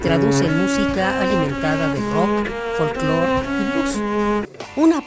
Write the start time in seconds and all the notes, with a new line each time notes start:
0.03 C#3
0.47 C#4
0.99 C4
1.50 C#4
1.96 G#3
2.47 A#3
2.95 C4
3.44 C#4
3.93 G#3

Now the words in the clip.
traduce en música alimentada de rock, folclore y blues. Una